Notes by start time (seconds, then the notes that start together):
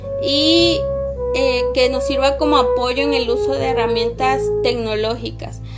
0.00 C#5
1.16 B4
1.79 C#5
2.38 B4
2.96 A#4
3.25 G#4
3.54 A#4
4.17 G#4